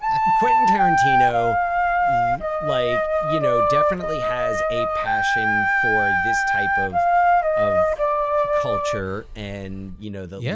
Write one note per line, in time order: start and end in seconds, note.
0.00 0.77 A5
0.77 1.31 G5
1.32 2.38 F5
2.39 3.41 D#5
3.41 3.94 D5
3.99 5.04 D#5
5.04 6.90 G5
6.91 7.42 F5
7.42 7.95 D#5
7.98 9.04 D5